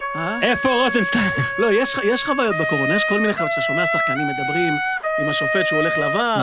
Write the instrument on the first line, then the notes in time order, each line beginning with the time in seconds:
trumpet
0.00 C#5
2.49 D#5
3.36 E5
4.16 F#5
5.02 D#5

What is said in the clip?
אה? איפה רוטנשטיין? לא, יש, יש חוויות בקורונה, יש כל מיני חוויות שאתה שומע שחקנים מדברים עם השופט שהוא הולך לבר.